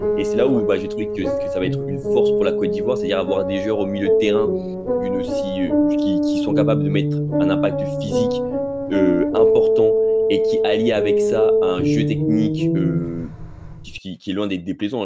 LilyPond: \new Staff \with { instrumentName = "tuba" } { \time 4/4 \tempo 4 = 148 gis2. cis'4 | cis4 gis2. | cis'2 a8 gis8 fis4 | b4 cis'4 d'2 |
d2 d'4 cis'4 | b4 cis'4 d'4 a4~ | a2. gis4 | a4 d4 dis4 e4 | }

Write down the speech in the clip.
Et c'est là où bah, j'ai trouvé que, que ça va être une force pour la Côte d'Ivoire, c'est-à-dire avoir des joueurs au milieu de terrain d'une aussi, euh, qui, qui sont capables de mettre un impact physique euh, important et qui allie avec ça un jeu technique euh, qui, qui, qui est loin d'être déplaisant.